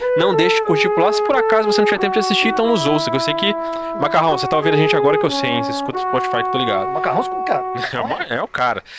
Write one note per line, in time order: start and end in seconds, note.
0.00 0.32 B4
0.32 0.65 A4
0.65 1.31 G#4
1.33 1.63 A4
1.63 1.96 G#4
1.98 2.63 F#4
2.63 4.28 E4
4.29 4.61 F#4
4.61 5.27 G#4
5.27 5.93 C#4
5.93 7.91 F#4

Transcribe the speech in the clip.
Não deixe de curtir por lá. Se por acaso você não tiver tempo de assistir, então nos ouça. que Eu sei que. Macarrão, você tá ouvindo a gente agora que eu sei, hein? Você escuta o Spotify que eu tô ligado. Macarrões com cara. É, uma- é o cara.